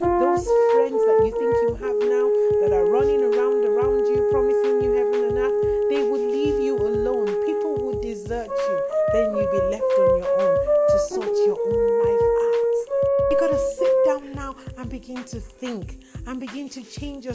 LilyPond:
\new Staff \with { instrumentName = "horn" } { \time 4/4 \tempo 4 = 135 f'4 ais'4 a'4 ais'4 | gis'1~ | gis'1~ | gis'1~ |
gis'2. cis''4 | dis''4 cis''4 c''4 cis''4 | d''4 fis'16 gis'8. ais'2~ | ais'4 cis''2 c''4 | }